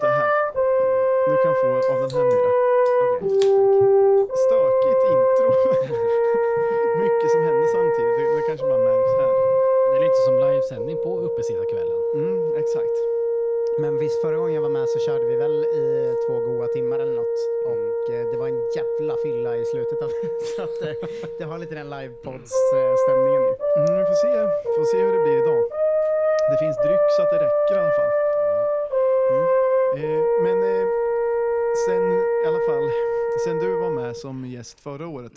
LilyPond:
\new Staff \with { instrumentName = "horn" } { \time 4/4 \tempo 4 = 56 d''8 c''4. b'4 g'4 | c''4. ais'2~ ais'8 | c''2 ais'2~ | ais'1~ |
ais'1~ | ais'4 c''4 d''4 ais'4 | dis''4 d''2 c''4 | ais'1 | }